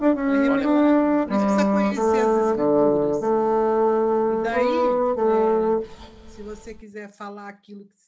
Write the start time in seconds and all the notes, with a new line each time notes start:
0.00 D4
0.15 C#4
0.62 D4
1.29 G3
1.95 A3
2.56 D3
3.20 A3
4.51 B3
5.15 A3